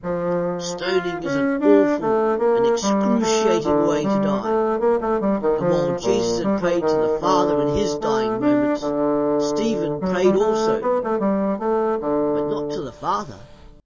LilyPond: \new Staff \with { instrumentName = "bassoon" } { \time 4/4 \tempo 4 = 150 f2 f'4 cis'4 | d'4 a4 ais4 g4 | a4 d4 g4 a4 | ais8 a8 g8 dis8 f4 ais,4 |
g8 f8 dis4 d2 | a4 d'4 d2~ | d4 fis8 g8 a4 b8 a8 | g4 a4 d2 | }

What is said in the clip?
Stoning is an awful and excruciating way to die. And while Jesus had prayed to the Father in his dying moments, Stephen prayed also. But not to the Father.